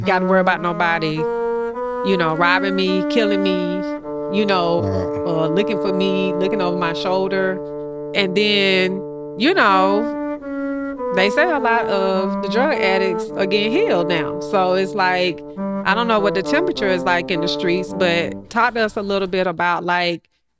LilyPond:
\new Staff \with { instrumentName = "bassoon" } { \time 4/4 \tempo 4 = 104 fis4 gis4 ais4 b4 | cis'4 d'2 d4~ | d1~ | d1~ |
d8. d'4~ d'16 cis'4 b4 | a4 g4 a4 d4~ | d2. g8 fis8 | e8 d8 c4 d4 g,4 | }